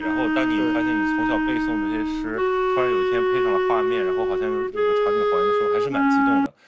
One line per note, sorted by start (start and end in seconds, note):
0.00 2.34 D#4
2.34 4.69 F#4
4.73 5.90 G#4
5.90 6.46 C#4